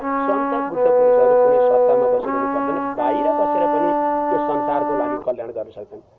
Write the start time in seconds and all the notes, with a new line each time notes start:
0.00 C#4
0.72 B3
2.24 C#4
2.96 D4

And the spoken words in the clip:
सन्त बुद्ध पुरुषहरू कुनै सत्तामा बसिरहनु पर्दैन बाहिर बसेर पनि यो संसारको लागि कल्याण गर्न सक्छन्।